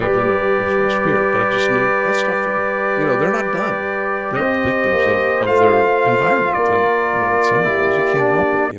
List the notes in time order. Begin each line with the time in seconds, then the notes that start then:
0.00 G3 G4 B4 D5
4.34 C4 C5 D#5
4.91 A#3
5.45 A3 F4 F5
6.53 A#3 A#4 D5
7.63 E4 G4
8.17 D4